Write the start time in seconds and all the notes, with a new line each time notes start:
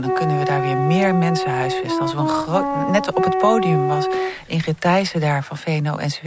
0.00 F#4
1.83 E4
2.15 D#4
2.47 C#4
3.10 F#4